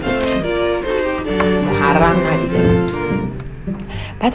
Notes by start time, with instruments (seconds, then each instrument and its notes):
0.00 cello A3, viola C4, violin C5 F5
0.23 violin D#5
0.40 cello A#3, viola F4, violin A#4 D5
0.82 cello D#4, viola F#4, violin A4 C5
1.04 violin G4, viola G4
1.24 cello F#3, viola D4, violin A4 D5
1.66 cello G3, violin G4 A#4
1.86 cello F3
2.07 cello E3, viola C4, violin C5
2.47 cello F3, violin F4 A4
2.91 cello D3, viola A#3, violin A#4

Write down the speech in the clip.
بود. محرم ندیده بود. بعد